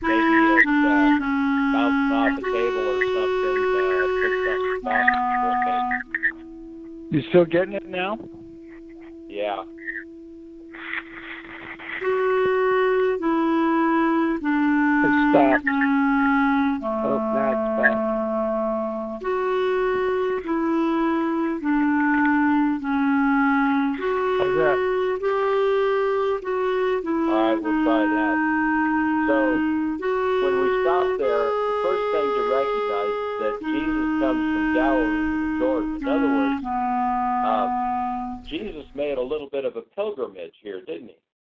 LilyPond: \new Staff \with { instrumentName = "clarinet" } { \time 4/4 \tempo 4 = 50 e'8 d'8 cis'4 fis'2 | b4 e'2.~ | e'2 fis'4 e'4 | d'4 cis'4 a2 |
fis'4 e'4 d'4 cis'4 | fis'4 g'4 fis'8 e'8 dis'4~ | dis'4 fis'4 gis'2 | dis'2 cis'8 b4. | }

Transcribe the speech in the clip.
Maybe it's uh, bouncing off a table or something. Uh, put something off it. Maybe. You still getting it now? Yeah. It stopped. Oh, now it's back. How's that? All right, we'll try that. So, when we stop there, the first thing to recognize is that Jesus comes from Galilee to Jordan. In other words, um, Jesus made a little bit of a pilgrimage here, didn't